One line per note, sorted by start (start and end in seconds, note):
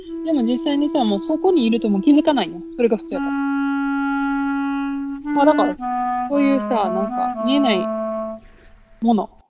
0.00 3.11 E4
3.11 5.21 C#4
5.22 5.74 D4
5.78 6.29 B3
6.29 6.82 G#3
6.82 7.08 A3
7.08 7.33 B3
7.33 8.39 A3